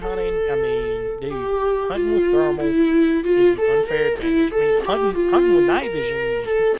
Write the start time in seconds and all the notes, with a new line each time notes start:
0.01 A4
1.29 G4
1.94 F4
2.60 E4
3.24 F4
3.57 A4
3.87 A#4
4.22 E4
4.51 A4
4.85 G4
5.14 F4
5.82 A#4
6.45 A4